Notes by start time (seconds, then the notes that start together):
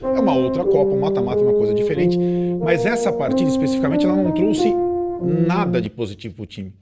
0.02 C4
0.63 G3
1.30 G#3
1.96 F3
2.60 A#3
3.27 C4
3.91 D4
4.24 D#4
4.58 F4
5.19 F3